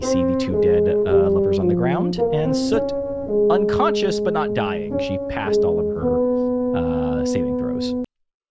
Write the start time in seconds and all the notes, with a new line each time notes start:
0.01 C4
0.52 G#3
1.09 G3
1.60 F3
2.18 A#3
2.44 C4
2.72 C#4
3.27 G#3
4.90 C#4
5.44 G#3
6.01 B3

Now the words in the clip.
see the two dead uh, lovers on the ground and Soot unconscious but not dying. She passed all of her uh, saving throws.